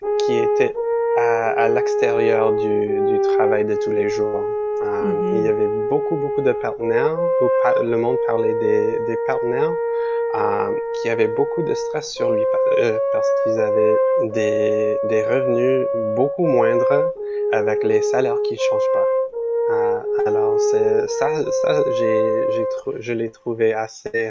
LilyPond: \new Staff \with { instrumentName = "horn" } { \time 4/4 \tempo 4 = 84 gis'4 ais'4 gis'2 | g'4 gis'2.~ | gis'4. ais'8 c''4 ais'4~ | ais'1~ |
ais'4 c''4 cis''4 c''4 | cis''2. c''4 | gis'2 c''4 ais'4 | gis'4. ais'8 c''2 | }